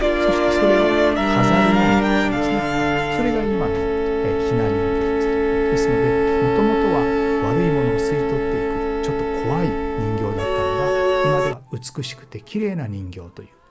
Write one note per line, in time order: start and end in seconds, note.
0.00 0.59 A#3
0.00 3.48 D4
0.00 1.15 F4
0.00 1.15 D5
0.60 1.17 A3
1.15 2.32 G3
1.15 2.30 A#4
1.15 1.73 E5
1.73 2.01 F5
2.01 2.30 G5
2.31 3.46 D3
2.31 11.53 A4
2.31 3.45 F5
3.45 11.53 A3
3.45 10.41 C#4
3.45 10.37 E5
10.37 11.53 F#4
10.37 11.53 C#5